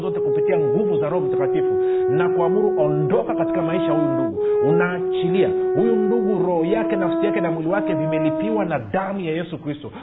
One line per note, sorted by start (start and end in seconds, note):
0.00 1.08 G#4
1.08 3.24 F#4
3.24 4.32 E4
4.32 4.87 G#4
4.88 6.52 F#4
6.53 7.62 E4
7.63 8.72 D#4